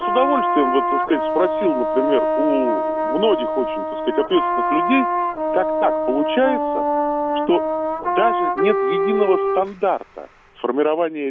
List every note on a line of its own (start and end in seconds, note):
0.00 1.07 F4
1.08 4.29 D#4
4.30 5.36 F4
5.36 6.42 D#4
6.42 7.49 D4
7.49 8.02 D#4
8.04 8.57 F4
8.57 9.64 G4